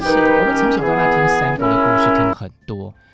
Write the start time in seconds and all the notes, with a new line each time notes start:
0.00 D#3 D#4 G4 B4
0.42 C#4 A#4
0.76 E3 G#4
0.84 B3
1.56 C#3 C#4 E4 A#4